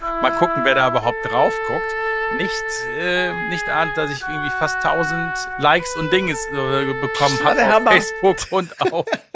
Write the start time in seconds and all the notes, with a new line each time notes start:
0.00 E4
1.01 A4
3.14 G#4
4.20 F#4
5.78 B4
6.31 A4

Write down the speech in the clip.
mal gucken, wer da überhaupt drauf guckt nicht, äh, nicht ahnt, dass ich irgendwie fast 1000 Likes und Dinges äh, bekommen habe auf Hammer. Facebook und auf,